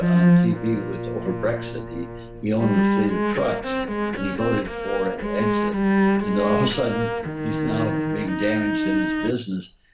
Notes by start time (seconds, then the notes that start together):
0.00 F3
0.52 A#2
2.59 G3
3.09 G#3
3.38 A#3
3.63 C4
3.87 G#3
4.15 C#4
4.38 C4
4.66 A#3
5.21 G#3
5.72 G3
6.20 G#3
6.72 A#3
7.25 D#3
8.27 D#4